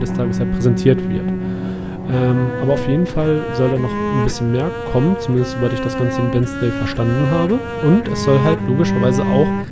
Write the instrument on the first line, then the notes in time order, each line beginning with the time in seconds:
cello
0.00 F#3
2.12 B3
3.24 A#3
3.76 G#3
4.30 A#3
5.38 C4
6.43 C#4
6.96 C4
7.50 A#3
8.06 G#3
8.58 G3